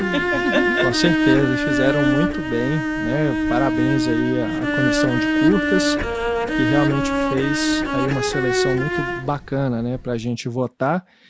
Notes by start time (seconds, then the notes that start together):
0.00 F4
0.91 D#4
1.38 D4
2.31 D#4
4.62 D4
5.09 D#4
5.52 D4
6.01 A#3
6.48 D#4
6.91 C#4
7.41 D#4
7.86 C#4
8.12 G#4
8.32 F#4
8.78 F4